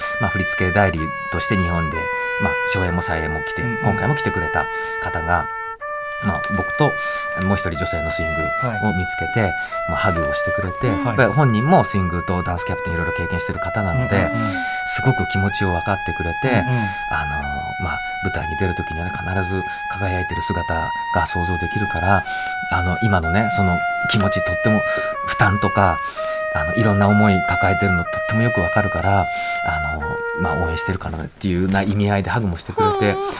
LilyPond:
\new Staff \with { instrumentName = "trumpet" } { \time 4/4 \tempo 4 = 62 d''4 cis''4 b'4 a'4~ | a'2 d''2 | e''4 fis''4 e''8 d''8 cis''4~ | cis''4 b'4 e''4 fis''4 |
gis''2 fis''4 gis''4~ | gis''4 ais''4 gis''4 fis''4 | f''4 dis''4 cis''4 dis''4 | f''4 dis''4 f''4 ais'4 | }